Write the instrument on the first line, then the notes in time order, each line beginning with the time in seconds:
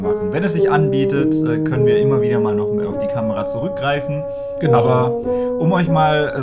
tuba
0.02 G#3
0.57 G3
1.15 D#3
1.73 G#3
2.90 C#4
4.64 A#3
5.23 B3
5.86 C#4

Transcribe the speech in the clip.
machen. Wenn es sich anbietet, äh, können wir immer wieder mal noch auf die Kamera zurückgreifen. Genau. Aber um euch mal äh,